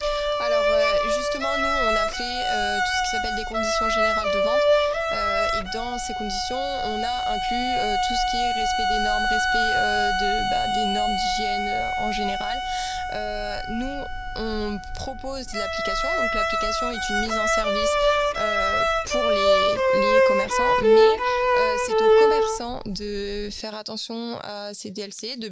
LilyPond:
\new Staff \with { instrumentName = "violin" } { \time 4/4 \tempo 4 = 85 d''2 e''4 fis''4~ | fis''4 e''4 d''4 e''4 | fis''1~ | fis''1~ |
fis''1~ | fis''2 e''2 | fis''8 e''8 d''4 e''4 d''4 | c''4 b'8 a'8 b'4 a'4 | }